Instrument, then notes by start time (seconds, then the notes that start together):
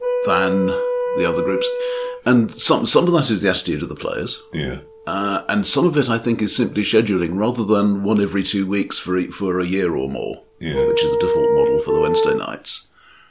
horn
0.00 B4
2.23 A4
10.73 A#4
11.86 A4